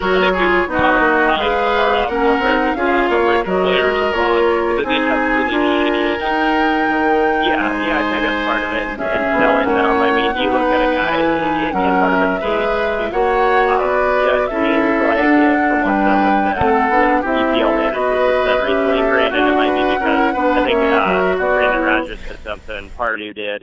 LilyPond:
<<
  \new Staff \with { instrumentName = "flute" } { \time 4/4 \tempo 4 = 87 cis''4 dis''4 f''4 fis''4 | f''4 dis''4 cis''4 gis''4~ | gis''4 g''2 gis''4~ | gis''4 e''4 fis''2 |
gis''4 fis''8 e''4. fis''4 | d''4 e''4 fis''4 g''4 | fis''4 e''4 dis''4 e''4 | fis''2 e''4 d''8 cis''8 | }
  \new Staff \with { instrumentName = "oboe" } { \time 4/4 ais'8 gis'8 fis'4 b'4 ais'4 | gis'8 cis''8 ais'2 gis'4 | ais'2. c''4~ | c''4 gis'4 cis''4 b'4~ |
b'4 ais'4 b'4 cis''4 | b'4 a'2 b'4 | a'4 g'8 a'8 b'4. a'8 | fis'8 b'8 ais'8 b'8 cis''8 ais'8 fis'4 | }
  \new Staff \with { instrumentName = "clarinet" } { \time 4/4 fis'8 f'8 dis'4 gis'4 cis'8 dis'8 | f'4 fis'4 f'4 dis'4 | f'4 dis'2.~ | dis'4 cis'2 dis'4 |
e'8 dis'8 cis'4 gis'4 fis'4~ | fis'4 e'4 d'2 | c'8 d'8 e'4 fis'4 g'4 | fis'4 e'8 d'8 cis'8 fis'4 e'8 | }
  \new Staff \with { instrumentName = "bassoon" } { \time 4/4 fis4 b8 ais8 gis4 ais8 c'8 | cis'8 ais8 fis8 gis8 ais4 c'4 | d'4 dis'4 dis4 gis4~ | gis4 cis'8 b8 ais4 b4 |
e4 fis4 gis4 ais4 | b4 cis'4 d'4 g4 | a8 b8 c'4 b4 cis'4 | d'4 cis'8 b8 ais8 fis8 b4 | }
>>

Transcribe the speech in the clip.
I think the common find of our um, our American uh, our American players abroad is that they just have really shitty agents. Yeah, yeah, I think that's part of it, and, selling them. I mean, you look at a guy, and part of it's age too. Um, you know, it seems like you know, from what some of the you know EPL managers have said recently, and granted, it might be because I think uh, Brendan Rodgers said something, Pardew did.